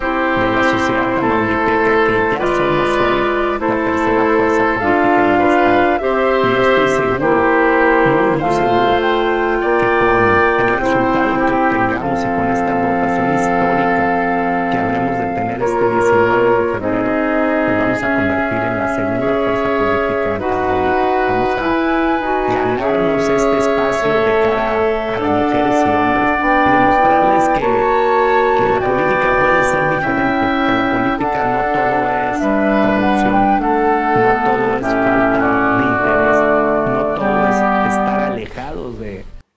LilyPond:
<<
  \new Staff \with { instrumentName = "flute" } { \time 4/4 \tempo 4 = 50 c''2 d''4 c''4 | f''4 e''4 c''4 f''8 g''8~ | g''2 f''2~ | f''4 cis''4 dis''4 e''4~ |
e''4 fis''4 gis''4 e''4~ | e''4 fis''4 g''4 a''4 | g''2 fis''4 e''8 fis''16 g''16 | fis''4 e''8 d''2~ d''8 | }
  \new Staff \with { instrumentName = "oboe" } { \time 4/4 g'4 a'4 b'4 a'4~ | a'8 b'8 c''4 g'4 c''4 | d''4 c''8 g'8 a'2~ | a'4 ais'4 gis'2 |
cis''4 b'2 cis''4~ | cis''4 d''2 cis''4 | d''4 e''4 a'4 b'4 | a'4 g'8 fis'4. g'4 | }
  \new Staff \with { instrumentName = "clarinet" } { \time 4/4 e'2 f'4 e'4 | f'4 g'4 e'4 f'4~ | f'4 e'4 c'2~ | c'4 f'4 dis'4 cis'4 |
gis'4 fis'4 e'8 fis'8 gis'4 | a'2 d'8 e'8 fis'4~ | fis'4 e'4 d'2~ | d'8 b8 cis'4 a4 b4 | }
  \new Staff \with { instrumentName = "bassoon" } { \time 4/4 c'4 a4 gis4 a4 | d'4 c'4 ais4 a4 | ais4 c'4 f2~ | f4 ais4 c'4 cis'4~ |
cis'4 dis'4 e'8 dis'8 cis'4 | a4 d'4 b4 ais4 | b4 cis'4 d'4 g4 | a4 a,4 d4 g4 | }
>>